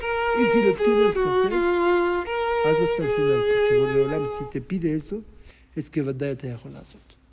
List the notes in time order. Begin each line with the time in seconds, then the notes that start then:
0.00 A#4
0.78 G#4
1.15 F#4
1.50 F4
2.25 A#4
3.00 G#4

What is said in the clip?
Y si lo tienes que hacer, hazlo hasta el final, porque Boreolam, si te pide eso, es que te dejó